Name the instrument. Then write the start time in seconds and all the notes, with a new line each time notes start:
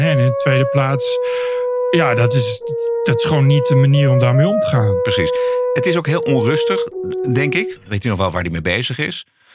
horn
0.00 C#5
0.88 B4
2.60 A#4
3.44 B4
3.91 C#5
4.31 D#5
4.73 B4
6.05 A#4
6.91 F#4